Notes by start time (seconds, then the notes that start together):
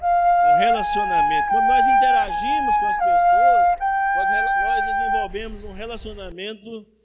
0.00 F5
0.74 G#5
1.48 G5
2.28 G#5
2.99 F5
3.79 G5